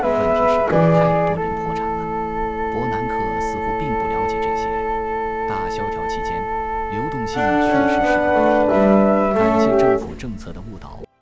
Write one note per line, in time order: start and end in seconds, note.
0.00 0.68 G#3
0.00 0.66 B3
0.00 0.67 B4
0.00 0.69 E5
0.66 1.36 E3
0.66 7.32 E4
0.66 1.34 G#4
0.66 1.36 D5
1.35 7.34 A3
1.35 8.02 A4
1.35 7.32 C#5
7.32 7.68 D4
7.32 9.35 D4
7.32 8.66 F#5
7.68 8.01 C#4
8.01 8.34 B3
8.01 9.34 B4
8.34 8.67 A3
8.67 9.34 G3
8.67 10.01 E5
9.34 10.01 A3
9.34 10.04 C#4
9.34 9.67 A4
9.68 10.01 G4